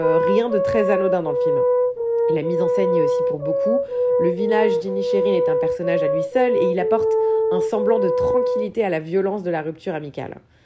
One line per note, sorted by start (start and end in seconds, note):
0.00 0.46 B4
0.48 1.20 C#5
1.23 1.95 B4
1.96 2.41 A#4
2.41 3.38 B4
3.39 3.87 C#5
3.88 4.36 B4
4.36 4.85 A#4
4.85 5.80 B4
5.80 6.28 C#5
6.31 6.77 B4
6.77 7.72 A4
7.72 8.69 B4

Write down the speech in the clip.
rien de très anodin dans le film. Et la mise en scène est aussi pour beaucoup. Le village d'Inisherin est un personnage à lui seul et il apporte un semblant de tranquillité à la violence de la rupture amicale.